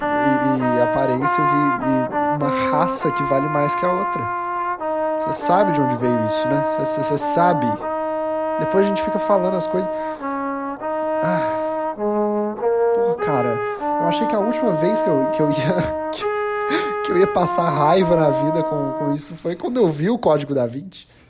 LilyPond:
\new Staff \with { instrumentName = "trombone" } { \time 4/4 \tempo 4 = 100 d'4 dis'4 f'4 dis'8 d'8 | c'4 f'2. | dis'4 d'4 dis'2 | d'4 dis'2.~ |
dis'4 cis'4 dis'2 | gis4 ais4 gis'4 d'4 | dis'2. gis'4~ | gis'4 f'4 dis'2 | }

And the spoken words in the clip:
e, e aparências e, e, uma raça que vale mais que a outra. Você sabe de onde veio isso, né? Você, você sabe. Depois a gente fica falando as coisas. Ah. Porra, cara. Eu achei que a última vez que eu, que eu ia. Que, eu ia passar raiva na vida com, com isso foi quando eu vi o código da 20.